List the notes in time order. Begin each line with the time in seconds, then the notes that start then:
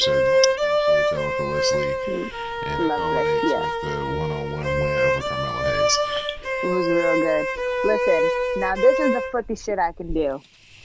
0.00 C5
0.57 D5
1.15 C5
2.31 A#4
4.63 C5
5.20 D5
6.43 C5
7.56 B4
8.75 C5